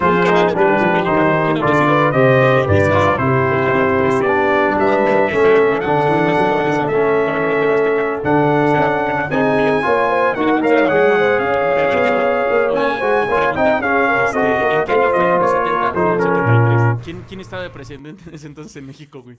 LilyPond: <<
  \new Staff \with { instrumentName = "trumpet" } { \time 4/4 \tempo 4 = 113 c''4 b'4 c''4 d''4 | dis''4 d''4 c''2 | d''4 e''2 fis''4~ | fis''4 e''2~ e''8 fis''8~ |
fis''4. gis''2 fis''8 | f''8 fis''4 f''2~ f''8 | gis''4. g''8 f''4 dis''4 | f''8 dis''8 cis''4 c''8 ais'4. | }
  \new Staff \with { instrumentName = "horn" } { \time 4/4 gis'4 g'2 a'8 b'8 | c''4 b'4 g'2~ | g'4 b'4 a'2~ | a'1~ |
a'4. gis'4 cis''8 c''8 ais'8 | cis''4 c''8 cis''2~ cis''8~ | cis''8 c''8 cis''8 dis''8 gis'8 ais'8 a'8 ais'8 | c''4. ais'8 a'4 f'4 | }
  \new Staff \with { instrumentName = "trombone" } { \time 4/4 f'8 dis'8 d'4 dis'4 f'4 | g'4. f'8 e'2 | d'2 cis'4 d'4~ | d'4 cis'2~ cis'8 d'8~ |
d'4. dis'4 f'4 fis'8 | ais'8 gis'2.~ gis'8 | cis'8 fis'8 f'8 dis'8 cis'4 fis'4 | f'2 dis'8 cis'4. | }
  \new Staff \with { instrumentName = "tuba" } { \time 4/4 f4 g8 f8 dis4 d4 | c4 g,4 c4 c'4 | b4 g4 a4 d8 e8 | fis8 d8 a2~ a8 d8~ |
d8 cis'4 c'4 ais4 dis'8~ | dis'8 gis4 cis'4 b4 ais8~ | ais8 gis8 ais8 c'8 cis'4 c'8 ais8 | a8 f8 ais4 f4 ais,4 | }
>>